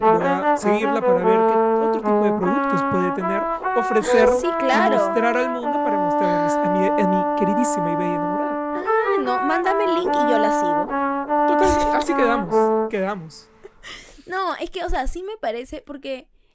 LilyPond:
\new Staff \with { instrumentName = "trombone" } { \time 4/4 \tempo 4 = 149 a8 cis'8 d'8 gis8 cis'8 b8 a4~ | a4 gis4 cis'2 | e'4 fis'4 b4 e'4~ | e'2 d'2~ |
d'1~ | d'2 a'8 g'8 fis'4 | e'4 d'2 cis'4 | d'2 cis'4 a4 | }